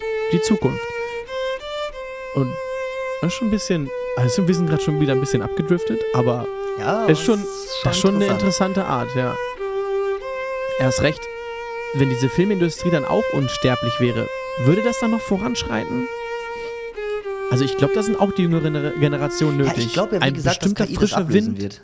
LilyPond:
\new Staff \with { instrumentName = "violin" } { \time 4/4 \tempo 4 = 94 a'4 ais'4 c''8 d''8 c''4~ | c''2 b'4 g'4~ | g'4 a'4 g'2 | c''2 b'4 g'4 |
c''4. ais'2~ ais'8 | c''4 d''4 c''2 | ais'2~ ais'8 gis'8 g'4~ | g'4 f'2. | }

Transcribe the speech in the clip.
die Zukunft. Und das ist schon ein bisschen, also wir sind gerade schon wieder ein bisschen abgedriftet, aber ja, ist schon, es ist schon eine interessant. interessante Art, ja. Erst recht, wenn diese Filmindustrie dann auch unsterblich wäre, würde das dann noch voranschreiten? Also ich glaube, da sind auch die jüngeren Generationen Ja, nötig. ich glaub ja, wie Ein gesagt, bestimmter frischer Wind wird.